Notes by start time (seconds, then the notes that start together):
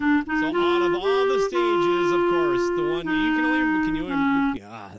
0.00 D4
0.26 D#4
0.51 F4
1.00 G4
1.51 F4
3.03 D#4
4.05 C#4